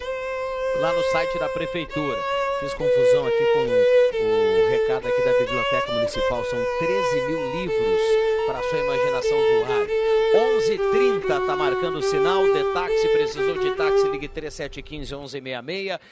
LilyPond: \new Staff \with { instrumentName = "violin" } { \time 4/4 \tempo 4 = 135 c''1~ | c''16 cis''2 b'4 ais'8.~ | ais'16 b'4 a'2 b'8.~ | b'16 cis''4 d''8 c''8 b'4.~ b'16~ |
b'4~ b'16 a'2 b'8.~ | b'8. a'4 gis'8 a'4.~ a'16~ | a'16 g'4 fis'4.~ fis'16 g'4~ | g'4 a'4 g'8 fis'8 g'4 | }